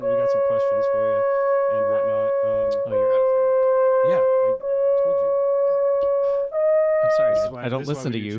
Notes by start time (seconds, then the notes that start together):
0.00 C#5
2.90 C5
4.60 C#5
6.51 D#5